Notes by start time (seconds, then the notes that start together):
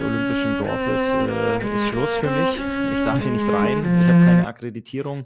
0.00 C#4
0.67 C4
1.29 A#3
1.62 G#3
1.92 A#3
2.24 C4
2.57 C#4
3.20 G#3
3.82 F3